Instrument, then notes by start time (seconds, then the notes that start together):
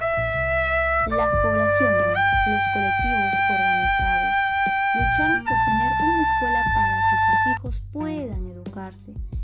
trumpet
0.00 E5
1.11 D5
2.14 G5
5.45 A5